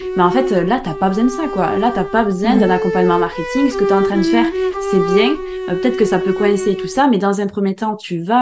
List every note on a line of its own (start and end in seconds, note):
0.00 0.80 F#4
0.84 2.48 G4
2.48 3.31 A4
3.31 3.70 B4
3.70 4.11 G4
4.13 4.51 E4
4.51 4.71 F#4
4.72 5.34 G4
5.34 6.98 F#4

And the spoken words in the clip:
mais en fait là t'as pas besoin de ça quoi. Là t'as pas besoin d'un accompagnement marketing. Ce que tu es en train de faire c'est bien. Euh, peut-être que ça peut coincer tout ça mais dans un premier temps tu vas